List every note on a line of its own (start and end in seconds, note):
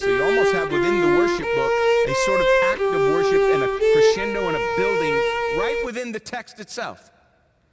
0.01 0.70 G4
0.70 1.39 F4
1.42 2.06 A#4
2.06 2.75 C5
2.77 3.80 G4
3.80 4.14 A4
4.14 5.87 A#4